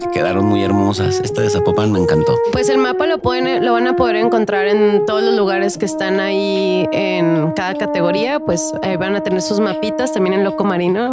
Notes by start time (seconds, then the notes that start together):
0.00 F4
0.95 F#4
1.25 G#4
1.93 A#4
2.54 G#4
2.86 F#4
3.22 F4
4.47 G#4
5.09 G4
5.41 F4
5.74 D#4
7.66 D4
8.30 D#4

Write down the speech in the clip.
Quedaron muy hermosas. Esta de Zapopan me encantó. Pues el mapa lo pueden, lo van a poder encontrar en todos los lugares que están ahí en cada categoría. Pues ahí van a tener sus mapitas, también en Loco Marino